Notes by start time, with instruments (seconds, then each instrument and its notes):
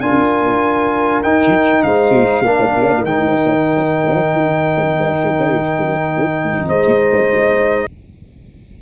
0.00 tuba D4, trombone F4, horn A#4, trumpet G#5
1.22 tuba D#4, trombone D#4, trumpet G5
1.82 tuba G#3, horn C5, trumpet F5
2.43 tuba A#3, trombone D4, horn A#4
3.04 tuba D#3, trombone D#4, trumpet G5
6.67 tuba G#3, horn C5, trumpet D#5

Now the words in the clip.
быстро, Чичиков все еще поглядывал назад со страхом, как бы ожидая, что вот-вот налетит погоня.